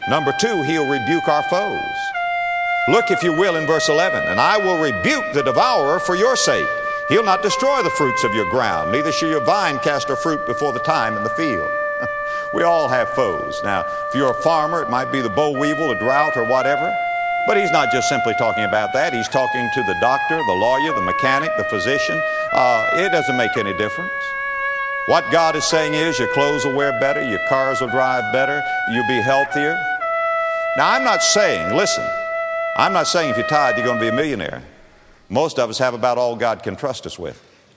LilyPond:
\new Staff \with { instrumentName = "trumpet" } { \time 4/4 \tempo 4 = 56 g''2 f''4 dis''4~ | dis''4 d''2 c''4 | d''1~ | d''2~ d''8 dis''4 f''8~ |
f''4. fis''8 gis''4 ais''8 cis''8 | dis''4 e''8 fis''8 cis''2 | b'4 e''4 fis''4 gis''8 fis''8 | e''2. dis''4 | }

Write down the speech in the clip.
Number two, he'll rebuke our foes. Look, if you will, in verse 11, and I will rebuke the devourer for your sake. He'll not destroy the fruits of your ground, neither shall your vine cast her fruit before the time in the field. We all have foes. Now, if you're a farmer, it might be the boll weevil, the drought, or whatever. But he's not just simply talking about that. He's talking to the doctor, the lawyer, the mechanic, the physician. Uh, it doesn't make any difference. What God is saying is your clothes will wear better, your cars will drive better, you'll be healthier. Now, I'm not saying, listen, I'm not saying if you tithe, you're going to be a millionaire. Most of us have about all God can trust us with.